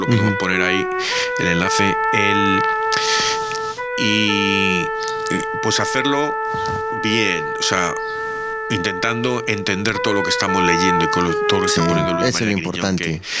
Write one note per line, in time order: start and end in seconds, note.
0.00 0.53 B4
0.53 1.06 F#4
1.10 1.63 B4
1.63 3.77 A4
3.77 4.28 B4
4.28 9.90 A4
9.94 10.47 B4
10.47 11.27 A4
11.27 11.79 G#4
11.79 12.32 E4